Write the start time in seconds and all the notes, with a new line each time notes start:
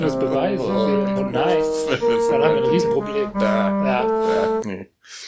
0.00 C3
0.66 G3
1.31 D#3
1.99 A#3
2.97 G#3
3.33 G3
3.97 A3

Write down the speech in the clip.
wir es beweisen. Oh. Oh, wir, oh nein, dann haben wir ein. Riesenproblem. Da, Ja, da, nee.